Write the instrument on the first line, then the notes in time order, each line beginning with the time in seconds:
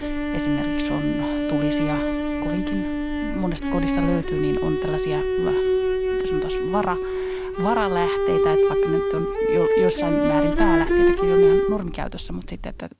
viola
0.00 D4
3.60 C#4
4.23 F#4
7.54 G4
9.34 A4
9.96 D4
10.56 E4
10.87 F4
11.17 G4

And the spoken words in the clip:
esimerkiksi on tulisia kovinkin monesta kodista löytyy, niin on tällaisia sanotaan vara, varalähteitä, että vaikka nyt on jo, jossain määrin päälähteitäkin on ihan normikäytössä, mutta sitten, että